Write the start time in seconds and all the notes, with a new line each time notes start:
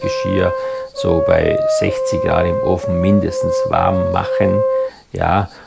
0.00 C5
0.94 C#5
1.40 D#5
1.86 C5
2.79 C#5
3.26 C5
3.71 C#5
4.20 C5